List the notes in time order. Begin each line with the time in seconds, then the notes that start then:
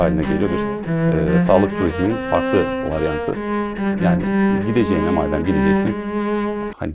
0.00 F3
0.23 G3
0.41 G#3
0.85 E3
1.26 F3
1.48 G3
1.69 G#3
1.89 A#3
2.10 C4
2.91 A#3
3.34 G#3
3.77 G3
3.99 F3
4.22 G3
4.61 G#3
5.45 G3
5.88 G#3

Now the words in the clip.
haline geliyor. Bir e, sağlık turizminin farklı varyantı. Yani gideceğine madem gideceksin, hani